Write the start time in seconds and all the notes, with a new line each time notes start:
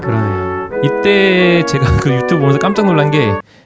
0.00 F#3 C#4 F#4 A4
0.68 G#3 B3 E4 B4
1.37 A#3 C#4 C#5
1.73 F#4
2.05 B3 D5
2.39 A3 C#4 C#5
2.73 G3 D4 G4 B4
3.10 A4 C#5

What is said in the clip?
그러네요. 이때 제가 그 유튜브 보면서 깜짝 놀란 게